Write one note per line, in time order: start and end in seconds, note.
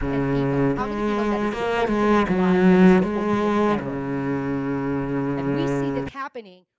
0.01 0.76 C#3
0.76 1.52 G#3
1.52 1.88 A#3
1.88 2.26 G#3
2.28 3.02 F#3
3.02 3.78 G#3
3.79 6.07 C#3